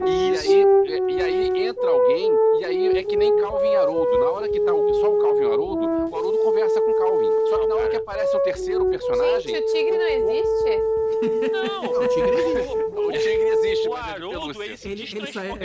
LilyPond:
\new Staff \with { instrumentName = "horn" } { \time 4/4 \tempo 4 = 137 fis'4 g'4 fis'2 | b'4 a'4 fis'4 gis'4 | cis''4 b'4 gis'2~ | gis'4 e'4 a'2~ |
a'2~ a'8 cis''4 fis'8~ | fis'8 b'4 a'2~ a'8~ | a'2. b'4~ | b'4 a'8 gis'8 a'2 | }